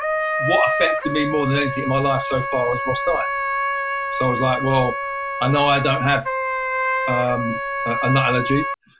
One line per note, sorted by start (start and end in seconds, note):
0.00 1.00 D#5
1.01 6.25 C#5
6.25 7.25 C5
7.27 8.74 C#5